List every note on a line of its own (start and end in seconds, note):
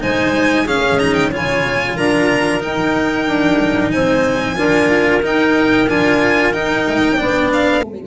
0.00 0.66 G#3
0.00 0.65 D#4
0.00 0.64 C5
0.00 0.67 G#5
0.64 0.98 C#4
0.64 1.31 C#4
0.64 1.28 G#4
0.64 0.98 F5
0.98 1.31 D#4
0.98 1.13 A#5
1.13 1.30 G5
1.28 1.97 C#3
1.28 2.59 F4
1.28 1.93 C#5
1.36 1.96 G#5
1.95 2.62 D4
1.95 3.91 A#4
1.95 2.62 A#5
2.59 4.55 D#4
2.59 3.27 D#4
2.59 3.91 G5
3.27 3.92 D4
3.91 4.57 C4
3.91 4.57 C5
3.91 5.21 G#5
4.56 5.22 D4
4.56 5.21 F4
4.56 7.18 A#4
5.22 5.87 D#4
5.22 5.88 D#4
5.22 5.89 G5
5.88 6.52 D4
5.88 6.53 F4
5.88 6.53 G#5
6.52 7.17 D#4
6.52 7.16 D#4
6.52 7.50 G5
7.16 7.83 B3
7.16 7.81 D4
7.16 7.83 D5
7.52 7.83 F5